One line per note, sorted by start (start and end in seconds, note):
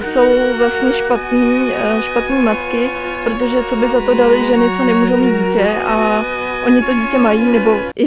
0.00 0.31 D#4
0.00 2.28 F#4
0.00 1.13 A#4
0.00 1.13 F#5
0.31 1.13 A#3
1.13 3.39 B3
1.13 2.28 D#5
1.13 3.40 G#5
2.28 3.39 F4
2.28 3.98 C#5
3.39 3.97 A#3
3.39 6.79 F#4
3.39 5.66 A#5
3.98 4.54 G#3
3.98 4.54 B4
4.55 5.68 F#3
4.55 5.08 C#5
5.08 5.65 A#4
5.66 6.79 B3
5.66 6.80 D#5
5.66 7.92 G#5
6.79 7.92 C#4
6.79 7.92 F4
6.79 7.37 C#5
7.38 7.92 B4